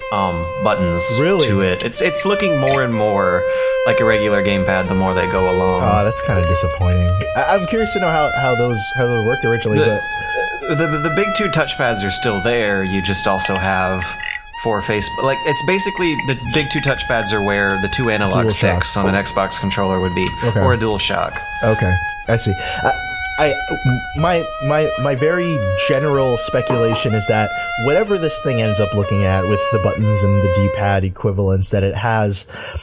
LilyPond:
\new Staff \with { instrumentName = "violin" } { \time 4/4 \tempo 4 = 62 c''2 d''4 c''4~ | c''4 ais'4 cis''4 dis''4 | f''4 g''4 gis''4 e''4 | fis''4 gis''2 ais''4~ |
ais''4 gis''2 ais''4~ | ais''2 gis''4 fis''4~ | fis''4 dis''4 cis''4 dis''4 | f''4 dis''4 cis''4 c''4 | }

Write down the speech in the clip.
um, buttons Really? to it. It's it's looking more and more like a regular gamepad the more they go along. uh, that's kind of disappointing. I- I'm curious to know how, how those how those worked originally, The- but the the big two touchpads are still there. You just also have four face like it's basically the big two touchpads are where the two analog Dual sticks shock. on an oh. Xbox controller would be, or a dual shock. Okay, I see. I, I my my my very general speculation is that whatever this thing ends up looking at with the buttons and the D-pad equivalents that it has,